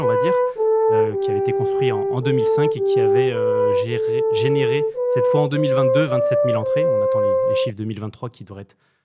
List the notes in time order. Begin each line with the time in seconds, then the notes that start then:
0.00 B4
0.56 A4
1.10 G4
2.21 A4
2.76 G4
3.31 B4
3.88 A4
4.94 B4
5.52 C5
6.07 D5
6.60 C5